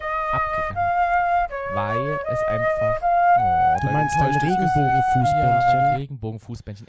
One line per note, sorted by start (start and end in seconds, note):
0.00 0.74 D#5
0.74 1.49 F5
1.49 2.23 C#5
2.23 2.98 D#5
3.01 3.37 F5
3.37 3.75 F#5
3.75 4.48 G#5
4.48 5.22 F#5
5.22 5.97 F5